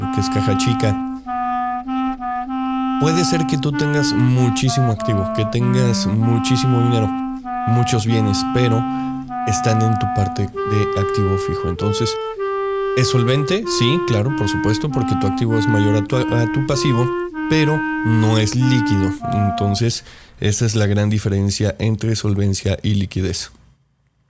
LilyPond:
\new Staff \with { instrumentName = "clarinet" } { \time 4/4 \tempo 4 = 97 c'2 b4 c'8 b8 | c'2 d'4 c'8 ais8 | a4 g4 c'2 | b4 c'2 b4~ |
b4 g'2 a'4 | g'2 f'4 dis'4 | c'4 d'4 dis'4 f'4 | dis'2 d'4 ais4 | }